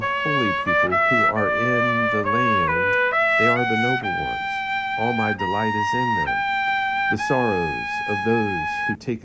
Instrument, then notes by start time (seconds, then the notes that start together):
trumpet
0.00 C#5
0.66 D5
0.90 E5
1.35 D5
2.24 C#5
2.67 B4
3.12 E5
3.56 F#5
4.03 G5
5.38 A#5
6.26 G5
7.17 G#5